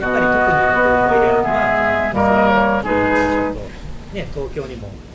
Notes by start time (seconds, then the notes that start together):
0.00 B2 B3 F#4 D#5
0.73 B3
1.08 A#3
1.42 G#3 G#4 E5
2.11 G3 A#3 A#4 D#5
2.47 C#5
2.83 G#3 D#4 G#4 B4